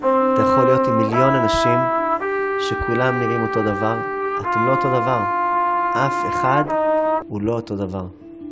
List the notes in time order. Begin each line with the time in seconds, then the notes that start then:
0.02 C4
1.12 E4
2.20 G4
4.43 F4
6.67 D#4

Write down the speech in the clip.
אתה יכול להיות עם מיליון אנשים שכולם נראים אותו דבר, אתם לא אותו דבר. אף אחד הוא לא אותו דבר.